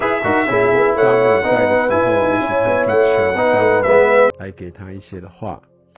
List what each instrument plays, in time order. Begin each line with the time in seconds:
0.00 tuba E4, trombone G#4, horn B4, trumpet E5
0.23 tuba D#4, trombone F#4, horn A#4
0.46 tuba C#4, trombone E4, horn G#4
0.74 tuba B3
0.94 tuba A3, horn C#5, trumpet F#5
1.42 tuba B3, trombone D#4, horn B4
1.89 trombone E4, tuba E4, trumpet G#5
2.15 tuba D#4
2.40 tuba C#4, horn C#5
2.66 tuba B3
2.87 tuba A3, trumpet F#5
3.34 tuba B3, trombone D#4, horn B4
3.58 tuba A3
3.83 tuba G#3, trombone B3, trumpet E5